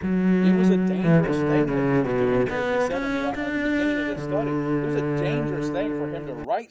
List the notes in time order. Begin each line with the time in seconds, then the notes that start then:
0.02 F#3
1.03 E3
1.27 D3
1.67 C#3
2.04 B2
2.49 B3
2.91 C#4
3.34 D4
4.16 D3